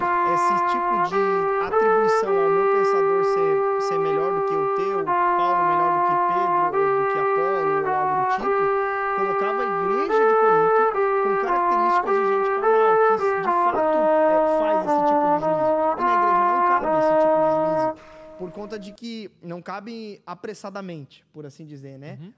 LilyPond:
\new Staff \with { instrumentName = "trombone" } { \time 4/4 \tempo 4 = 107 f'2 g'4 a'4 | g'1~ | g'4 f'2. | g'2 fis'4 g'4~ |
g'2 a'4. g'8~ | g'8 f'4 g'4 a'4 g'8 | f'8 dis'2 d'4 dis'8~ | dis'8 f'4. dis'2 | }